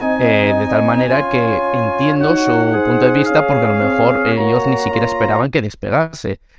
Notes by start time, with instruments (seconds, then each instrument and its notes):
0.00 tuba C4, trombone D#4, horn D#5, trumpet G#5
1.08 tuba C#4, trombone F4, horn C#5
2.18 tuba D#4, trombone F#4, trumpet F#5
2.72 trombone G#4, horn C5
3.25 tuba C#4, horn C#5, trumpet F5
3.80 tuba C4
4.35 tuba A#3, trombone F#4, trumpet A#5
4.92 trombone F4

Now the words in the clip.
Eh, de tal manera que entiendo su punto de vista porque a lo mejor ellos ni siquiera esperaban que despegase.